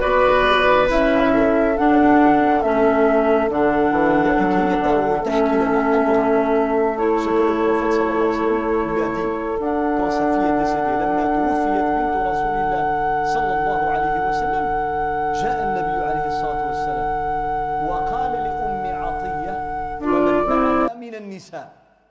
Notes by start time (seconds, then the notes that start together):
0.00 B3 F#4 B4 D5
0.87 C#4 E4 E5
1.33 A4
1.76 D4 F#5
2.62 A3 C#4 E5
3.48 D3 D4 F#5
3.91 E3
4.38 F#3
4.78 D3
5.24 A3 C#4 E5
6.97 E4 C#5
9.58 D4 F#5
12.17 D3
19.99 D4 F4 D5
20.46 C4 E4